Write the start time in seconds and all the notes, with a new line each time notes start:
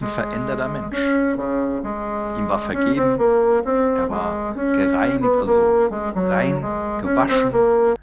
0.01 G#3
0.91 C#4
1.36 C#3
1.83 G#3
2.72 C#4
2.96 C4
3.17 A#3
3.64 C4
4.09 G#3
4.55 C#4
5.20 B3
5.46 A#3
5.89 G#3
6.14 F#3
6.61 G#3
7.03 C#4
7.29 C4
7.52 A#3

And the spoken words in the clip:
ein veränderter Mensch. Ihm war vergeben, er war gereinigt, also rein gewaschen,